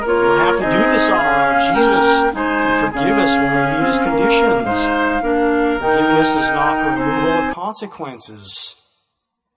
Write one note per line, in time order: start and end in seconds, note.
0.00 0.62 A#3
0.00 0.60 F4
0.00 0.58 A#4
0.07 0.60 C#5
0.59 1.19 C4
0.59 1.18 D#4
0.59 1.73 G#4
0.59 1.18 D#5
1.18 1.74 C#4
1.18 2.32 C#4
1.18 1.74 F5
1.73 2.31 A#3
1.73 2.31 A#4
1.73 2.32 G5
2.32 2.91 G#3
2.32 2.89 D#4
2.32 2.91 C5
2.32 2.92 G#5
2.91 3.51 C#3
2.91 4.65 C#4
2.91 4.05 G#4
2.91 5.81 F5
3.51 3.79 C#4
3.79 4.08 C4
4.05 4.63 A#3
4.05 4.62 A#4
4.63 5.20 G#3
4.63 5.22 D#4
4.63 5.22 C5
5.22 5.79 A#3
5.22 5.79 D4
5.22 6.95 A#4
5.79 6.34 D#3
5.79 7.53 D#4
5.79 6.96 G5
6.34 6.92 D#4
6.95 7.53 C4
6.95 7.53 C5
6.95 7.53 G#5